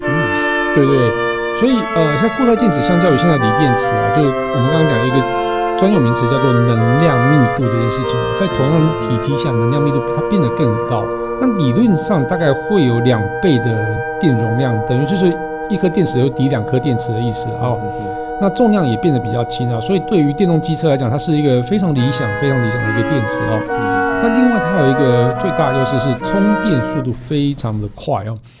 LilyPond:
<<
  \new Staff \with { instrumentName = "flute" } { \time 4/4 \tempo 4 = 71 d''2 e''4 f''4 | g''8 f''8 e''4 f''4 d''4 | f''4 dis''2 d''4~ | d''2 g''2~ |
g''2.~ g''16 fis''8.~ | fis''1~ | fis''2 b'4 cis''4 | fis''8 e''8 dis''4 e''4 dis''4 | }
  \new Staff \with { instrumentName = "oboe" } { \time 4/4 a'4 d''4 cis''4 d''4~ | d''4 c''2 ais'4 | d''4 c''2 ais'4~ | ais'1~ |
ais'1~ | ais'1~ | ais'2 gis'2 | fis'2 b'4 ais'4 | }
  \new Staff \with { instrumentName = "clarinet" } { \time 4/4 f'2 a'2 | g'2 f'4. g'8 | gis'4 g'4 f'2~ | f'2 dis'2~ |
dis'1~ | dis'1~ | dis'2. e'8 dis'8 | cis'4 b2 dis'4 | }
  \new Staff \with { instrumentName = "bassoon" } { \time 4/4 d'4 ais4 a4 d'4 | b4 c'8 ais8 a4 ais4 | b4 c'8 ais8 a4 ais4~ | ais4 ais,4 dis2~ |
dis1~ | dis1~ | dis2 gis4 cis'8 b8 | ais4 b8 ais8 gis4 fis4 | }
>>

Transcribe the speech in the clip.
嗯，对对，所以呃，像固态电池相较于现在锂电池啊，就是我们刚刚讲有一个专有名词叫做能量密度这件事情哦，在同样体积下，能量密度它变得更高。那理论上大概会有两倍的电容量，等于就是一颗电池有抵两颗电池的意思啦哦。那重量也变得比较轻啊，所以对于电动机车来讲，它是一个非常理想、非常理想的一个电池哦。嗯哼哼那另外它有一个最大优势是充电速度非常的快哦。